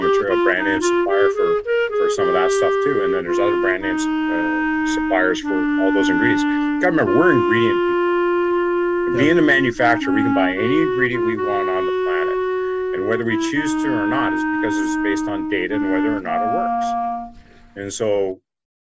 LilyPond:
\new Staff \with { instrumentName = "clarinet" } { \time 4/4 \tempo 4 = 111 g'8 f'8 dis'8 f'8 g'8 gis'8 ais'8 gis'8 | g'2 f'4 dis'4~ | dis'2 d'2~ | d'4 f'2.~ |
f'2 dis'8 cis'4 fis'8~ | fis'8 f'8 fis'2.~ | fis'8 e'8 dis'2.~ | dis'4 d'4 ais2 | }